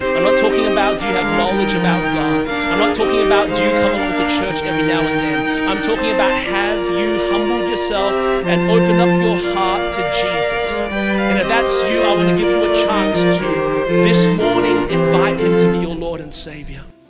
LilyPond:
<<
  \new Staff \with { instrumentName = "violin" } { \time 4/4 \tempo 4 = 121 c''4 dis''4 f''4 g''4~ | g''4 f''4 dis''4 f''4~ | f''4 g''2. | a''4 ais''2.~ |
ais''4 a''2 f''4~ | f''2 g''8 f''8 dis''4~ | dis''4 d''4 dis''8 d''8 c''4~ | c''4 ais'4 c''4 a'4 | }
  \new Staff \with { instrumentName = "violin" } { \time 4/4 g'2 ais'2~ | ais'4. gis'8 g'4 c''4 | ais'1 | c''4 d''2. |
e''4 c''2 d''4~ | d''2. c''4~ | c''4 ais'2. | a'4 f'4 g'4 f'4 | }
  \new Staff \with { instrumentName = "viola" } { \time 4/4 dis'2 d'4 dis'4~ | dis'4 d'4 dis'2 | d'4 dis'2.~ | dis'4 f'2. |
g'4 f'2. | ais'2 b'4 g'4 | f'2 dis'8 f'8 g'4 | f'8 dis'8 d'4 c'2 | }
  \new Staff \with { instrumentName = "cello" } { \time 4/4 c'2 ais8 gis8 g8 f8 | dis4 ais4 c'8 ais8 gis4 | ais4 dis2 dis'8 d'8 | c'4 ais2. |
c'4 f2 ais4~ | ais4. gis8 g4 c'8 ais8 | a8 f8 ais8 a8 g8 f8 dis4 | f4 ais,4 e4 f4 | }
>>